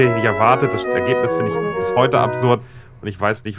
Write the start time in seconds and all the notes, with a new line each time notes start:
0.00 C#4 E4 A#4 E5
0.22 G#4
0.40 A#3 C#4 F#4 F#5
0.64 E5
0.83 B3 D#5
1.26 E3 G#4 C#5
1.52 A#3
1.61 G#3
1.71 F#3 A#3 F#4
2.13 B2 D#4 B4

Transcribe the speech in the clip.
hätte ich nicht erwartet. Das Ergebnis finde ich bis heute absurd und ich weiß nicht,